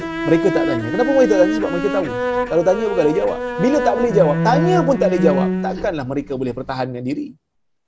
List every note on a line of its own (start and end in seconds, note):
0.00 0.80 E4
0.80 1.62 D#4
1.63 2.04 C#4
2.06 2.47 B3
2.47 3.28 A#3
3.28 4.09 B3
4.09 4.91 E3
4.94 5.76 F#3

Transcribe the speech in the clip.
mereka tak tanya. Kenapa mereka tak tanya? Sebab mereka tahu. Kalau tanya bukan boleh jawab. Bila tak boleh jawab, tanya pun tak boleh jawab, takkanlah mereka boleh pertahankan diri.